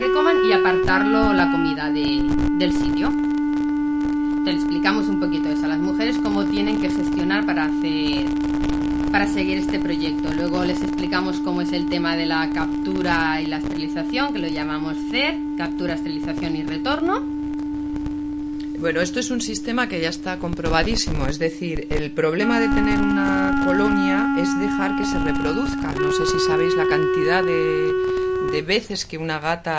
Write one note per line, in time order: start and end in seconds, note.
0.00 0.88 F#4
0.88 1.77 C#4
1.79 22.39 D4
22.39 25.95 C#4
25.95 28.63 F#4